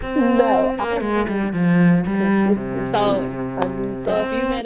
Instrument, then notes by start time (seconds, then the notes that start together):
cello
0.02 C4
0.78 A#3
1.00 G#3
1.28 G3
1.52 F3
2.06 G3
2.55 C3
4.09 C4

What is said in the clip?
No, I need consistency. So- I need So that. if you met